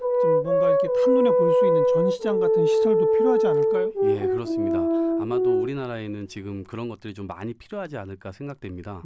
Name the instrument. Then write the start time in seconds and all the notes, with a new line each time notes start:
horn
0.00 B4
0.44 C#5
0.86 B4
2.19 A4
3.95 G4
4.19 F#4
4.44 E4
5.28 F#4